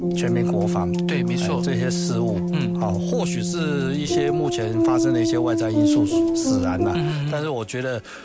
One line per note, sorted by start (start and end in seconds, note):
0.00 4.04 F3
4.09 4.73 F4
4.73 5.72 E4
5.72 6.06 D4
6.10 6.44 E4
6.44 6.77 C4
6.79 7.12 F4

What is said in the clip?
全民国防，对，没错，这些事物，嗯，好，或许是一些目前发生的一些外在因素使然呐，嗯，但是我觉得